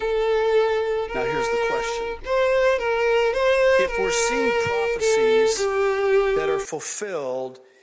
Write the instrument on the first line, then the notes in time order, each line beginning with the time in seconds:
violin
0.00 A4
1.08 A#4
2.25 C5
2.79 A#4
3.33 C5
3.87 A#4
4.99 A4
5.57 G4